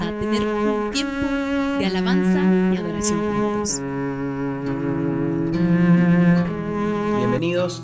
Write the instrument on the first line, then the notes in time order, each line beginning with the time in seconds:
cello
0.00 G#3
0.93 C#4
1.84 F#3
2.77 G#3
3.68 C#3
5.53 F3
6.47 G#3